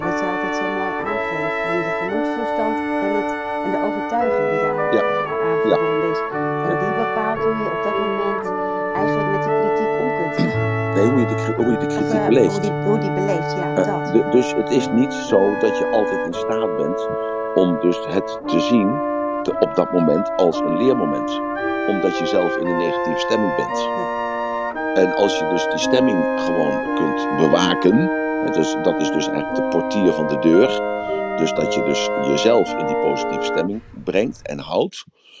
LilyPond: <<
  \new Staff \with { instrumentName = "trumpet" } { \time 4/4 \tempo 4 = 57 d''4 e''4 fis''2 | e''8 d''8 cis''4 d''4 cis''4 | d''4 e''2 fis''4~ | fis''2~ fis''8 gis''4 a''8~ |
a''1~ | a''8 g''4 a''4 ais''4 g''8~ | g''8 gis''2 g''4.~ | g''4 f''2. | }
  \new Staff \with { instrumentName = "horn" } { \time 4/4 a'1 | b'4 a'2.~ | a'1~ | a'2~ a'8 b'4 cis''8~ |
cis''4. d''4 e''4 d''8~ | d''4 c''4. d''4 ais'8~ | ais'8 c''4 ais'2~ ais'8 | c''4. dis''8 c''4 ais'8 gis'8 | }
  \new Staff \with { instrumentName = "trombone" } { \time 4/4 fis'4 e'4 d'2 | b4 e'4 fis'4 e'4 | d'2 cis'4 d'4~ | d'2.~ d'8 e'8~ |
e'4. f'4 e'4 f'8~ | f'8 g'4 f'2 dis'8~ | dis'4. f'4 dis'4.~ | dis'2. d'4 | }
  \new Staff \with { instrumentName = "tuba" } { \time 4/4 d'4 cis'4 d'2 | gis4 a4 d8 fis8 a8 g8 | fis8 d8 a4 a,4 d4~ | d4. d'8 c'8 b4 a8~ |
a4. d'4 cis'4 d'8~ | d'8 e'4 f'4 ais4 dis'8 | cis'8 c'4 d'4 dis'4 d'8 | c'8 ais8 gis8 g8 gis4 ais4 | }
>>